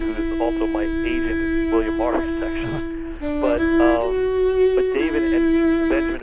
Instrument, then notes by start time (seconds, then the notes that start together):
viola
0.00 E4
3.20 D4
3.58 E4
4.02 F#4
4.98 E4